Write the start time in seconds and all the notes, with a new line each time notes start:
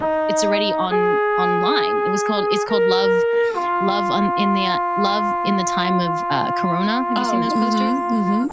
0.00 D#4
0.89 G#4
2.69 A#4
3.54 F4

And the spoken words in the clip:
it's already on online. It was called it's called Love Love on in the uh, Love in the time of uh, Corona. Have you oh, seen those posters? Mm-hmm, mm-hmm.